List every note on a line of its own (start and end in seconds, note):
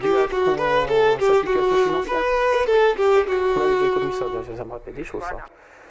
0.00 0.30 G4
0.31 0.58 F#4
0.58 0.87 B4
0.89 1.18 A4
1.19 1.46 G4
1.46 2.05 F#4
2.07 2.66 B4
2.66 2.96 A4
2.96 3.26 G4
3.27 4.46 F#4